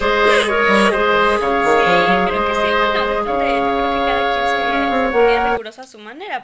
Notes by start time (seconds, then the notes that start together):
0.00 G#3 G#4 C5 D#5
0.47 A#4 C#5
0.67 G3
0.92 G#3 G#4 C5
1.40 C#3 C#5 F5
1.63 D#3
1.85 F3
2.06 F#3
2.28 G#3 C5 D#5
3.24 C#3 C#5 F5
4.67 C#4
4.90 C4
5.10 A#3 A#4 F#5